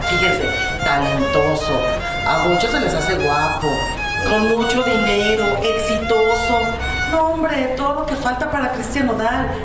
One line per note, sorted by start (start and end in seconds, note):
0.01 0.39 F5
0.39 0.78 F#5
0.78 0.98 F5
1.02 1.18 D#5
1.18 1.58 C#5
1.60 1.99 D#5
1.99 2.97 F5
2.97 3.17 F#5
3.19 3.59 G#5
3.61 3.97 A#5
3.97 4.57 G#5
4.60 4.80 F#5
4.80 5.18 F5
5.18 5.37 F#5
5.37 5.57 F5
5.62 6.01 D#5
6.01 6.79 F5
6.79 7.19 F#5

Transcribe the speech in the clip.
Fíjense, talentoso. A muchos se les hace guapo, con mucho dinero, exitoso. No, hombre, todo lo que falta para Cristian Nodal.